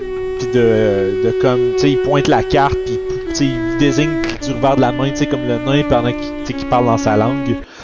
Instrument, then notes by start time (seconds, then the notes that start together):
viola
0.00 F#4
3.26 E4
4.40 D4
6.51 C#4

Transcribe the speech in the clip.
Puis de, de comme, tu sais, il pointe la carte, puis il désigne du revers de la main, tu sais, comme le nain pendant qu'il parle dans sa langue.